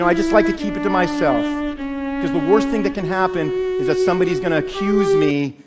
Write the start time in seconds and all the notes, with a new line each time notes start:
0.00 E4
0.58 D4
1.77 C#4
2.96 F#4
4.73 G4